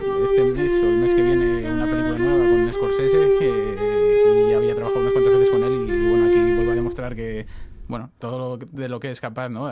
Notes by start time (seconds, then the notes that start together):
0.00 G4
0.56 F4
1.63 D#4
2.17 F4
2.72 G4
3.76 G#4
4.83 G4
5.87 F4